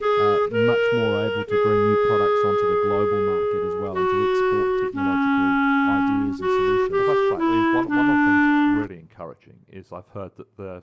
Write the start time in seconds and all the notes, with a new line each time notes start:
0.00 G#4
0.51 A#4
1.47 G#4
3.92 F#4
4.93 C#4
6.39 F#4
6.89 G4
7.36 E4
7.87 D4